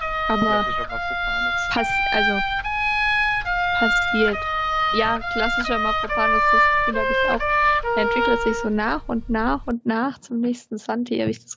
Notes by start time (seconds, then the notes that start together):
0.00 D#5
0.89 F5
1.75 G5
2.63 G#5
3.44 F5
4.32 D#5
5.20 F5
5.63 D#5
6.08 D5
6.93 C5
7.38 D5
7.83 A#4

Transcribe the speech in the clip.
Aber passi also passiert. Ja, klassischer Mafropanus, das Gefühl habe ich auch. Er entwickelt sich so nach und nach und nach zum nächsten Santi, habe ich das